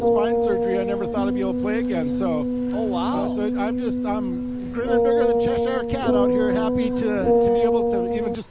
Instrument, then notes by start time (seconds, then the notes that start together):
tuba
0.00 A#3
1.14 B3
4.87 A#3
6.05 B3
7.23 A#3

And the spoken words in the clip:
spine surgery. I never thought I'd be able to play again. So, oh wow! Uh, so I'm just I'm grinning bigger than Cheshire Cat out here, happy to to be able to even just